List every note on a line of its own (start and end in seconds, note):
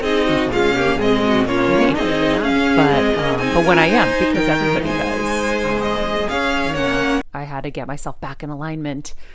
0.00 0.48 C4
0.00 0.50 D#4
0.00 0.26 G#4
0.00 0.50 D#5
0.26 0.50 F#4
0.50 0.74 G#3
0.50 0.99 C#4
0.50 0.74 F4
0.50 1.00 F5
0.74 0.99 A#3
0.74 0.96 G4
0.96 1.44 G#3
0.96 1.47 C4
0.96 1.20 G#4
0.96 1.46 D#5
1.26 1.47 F#4
1.44 1.92 A#3
1.44 1.94 C#4
1.44 1.95 F4
1.44 1.94 C#5
1.94 2.41 C4
1.94 2.42 D#4
1.94 3.64 G#4
1.94 2.42 D#5
2.41 2.89 C#4
2.41 2.90 C#4
2.41 2.90 F5
2.89 3.13 G#3
2.89 3.14 C4
2.89 3.38 D#5
3.15 3.38 A#3
3.15 3.39 C#4
3.38 3.62 C4
3.38 3.62 D#4
3.38 4.33 G#5
3.63 3.88 C#4
3.63 3.86 F4
3.63 3.87 A#4
3.86 5.77 D#4
3.86 4.36 D#4
3.86 4.33 C5
4.33 4.83 D#3
4.33 4.81 A#4
4.33 4.81 G5
4.83 6.27 G#3
4.83 6.28 C5
4.83 5.81 G#5
5.77 6.73 G#4
5.77 6.28 D#5
6.28 6.74 C#4
6.28 7.21 C#5
6.28 6.74 F5
6.74 7.21 A#3
6.74 7.21 C#4
6.74 7.21 F#5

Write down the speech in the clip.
am floundering, guys, you can remind me. No, you're not. But um but when I am because everybody Yeah. does. Um you know, I had to get myself back in alignment